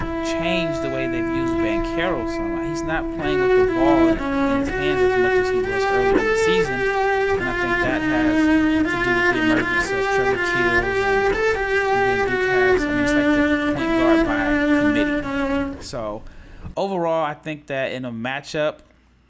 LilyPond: \new Staff \with { instrumentName = "cello" } { \time 4/4 \tempo 4 = 122 e'1~ | e'2~ e'8 fis'4 e'8~ | e'8 cis'4 fis'2 g'8~ | g'8 a'4 g'4. f'4 |
dis'2 f'4 dis'8 f'8 | g'4 f'4 g'4 a'8 g'8~ | g'4 fis'4 d'2 | e'4 d'2 cis'4 | }